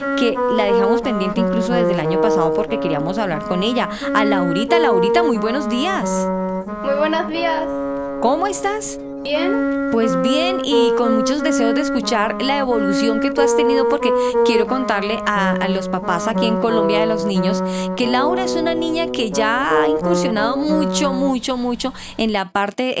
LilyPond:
\new Staff \with { instrumentName = "bassoon" } { \time 4/4 \tempo 4 = 90 cis'8 b8 ais8 gis8 fis8 f8 dis4 | cis4 gis4 cis'4 ais4 | gis4 fis4 gis4 cis4~ | cis2 cis'4 c'4 |
ais8 c'8 cis'4 gis4 cis'4 | ais4 b8 ais8 gis4 fis4 | gis8 fis8 e4 fis4 b,4~ | b,4 cis8 dis8 f8 cis8 fis4 | }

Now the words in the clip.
que la dejamos pendiente incluso desde el año pasado porque queríamos hablar con ella. A Laurita, Laurita, muy buenos días. Muy buenos días. ¿Cómo estás? Bien. Pues bien, y con muchos deseos de escuchar la evolución que tú has tenido, porque quiero contarle a, los papás aquí en Colombia de los niños que Laura es una niña que ya ha incursionado mucho, mucho, mucho en la parte